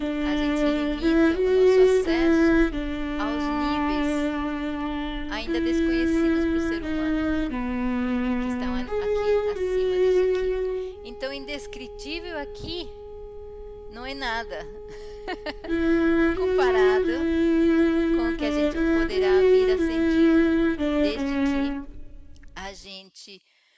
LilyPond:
\new Staff \with { instrumentName = "viola" } { \time 4/4 \tempo 4 = 88 d'4. e'8 fis'4 e'4 | d'1 | e'2 dis'4 b4~ | b4 gis'4 fis'2 |
gis'1~ | gis'2. e'4 | fis'4 e'2 d'8 e'8 | fis'4 e'4. d'8 cis'4 | }